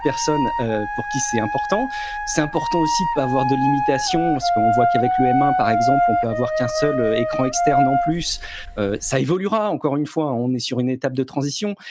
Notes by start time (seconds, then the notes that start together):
0.00 A#5
0.66 G#5
2.53 A#5
3.14 G#5
4.06 F#5
4.40 F5
5.00 F#5
5.62 F5
6.27 D#5
7.51 F5